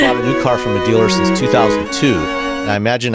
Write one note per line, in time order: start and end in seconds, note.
0.00 0.94 B3
0.00 0.24 D#4
0.00 0.44 F#4
0.00 0.22 B4
0.22 0.47 E4
0.22 0.45 C#5
0.47 1.14 F#4
0.47 0.93 B4
0.47 0.94 D#5
0.93 1.40 F#3
0.93 1.38 A#4
0.93 1.39 C#5
1.14 1.38 E4
1.38 1.86 G#3
1.38 1.84 D#4
1.38 1.84 G#4
1.38 1.85 B4
1.84 2.75 A#3
1.84 2.75 C#4
1.84 2.75 C#5
1.84 2.75 F#5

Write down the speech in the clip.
bought a new car from a dealer since 2002, and I imagine